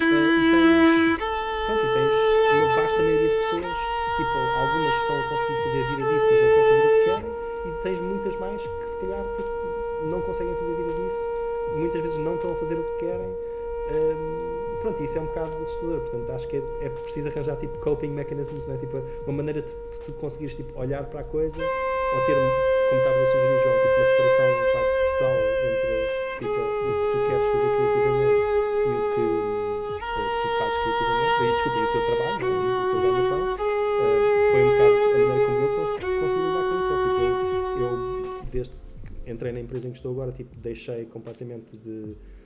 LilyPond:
\new Staff \with { instrumentName = "violin" } { \time 4/4 \tempo 4 = 50 e'4 a'2 ais'4~ | ais'4 a'4 ais'2~ | ais'1~ | ais'1~ |
ais'2 c''2~ | c''2 gis'2~ | gis'4 ais'2 fis'4 | gis'2 fis'2 | }